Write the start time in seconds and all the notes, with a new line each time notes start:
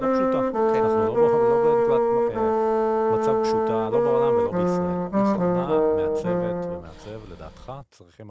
0.00 C4
0.52 A3
1.14 A#3
2.34 A3
3.90 A#3
4.51 F3
5.11 G3
5.36 F3
5.66 D#3
6.23 F3